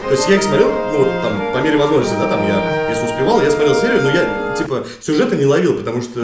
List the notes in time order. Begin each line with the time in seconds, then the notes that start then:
0.00 G#3 C4 C5 D#5
0.16 D4
0.32 G3 D#4 A#4
0.65 G#3 C5 F5
0.99 F3
1.33 A#3 D4 A#4
1.67 G#3
1.99 G3 D#4 G5
2.34 F3
2.68 D#3
3.31 A#3 F5
4.01 D4
4.34 G#4